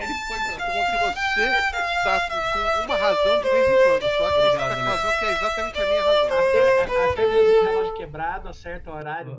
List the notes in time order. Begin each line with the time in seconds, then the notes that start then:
0.00 A5
0.58 F5
1.15 G5
1.72 F5
2.29 E5
2.88 D5
3.43 C5
4.01 D5
4.58 E5
5.74 D5
6.29 C5
6.88 B4
7.16 A4